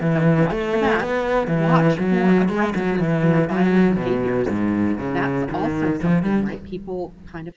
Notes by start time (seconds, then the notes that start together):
0.00 E3
0.50 A3
1.00 B3
1.47 E3
1.99 F#3
2.48 G#3
2.75 F#3
2.99 E3
3.49 F#3
3.95 B2
4.48 G#2
4.97 C#3
5.50 D#3
6.02 F3
6.22 G3